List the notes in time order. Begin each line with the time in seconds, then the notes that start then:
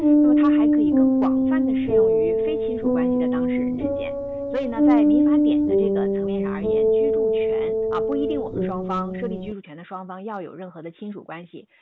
0.00 D4
0.91 C4
1.88 A3
2.83 B3
3.80 C#4
4.75 D4
5.67 G3
6.62 A3
8.55 F#3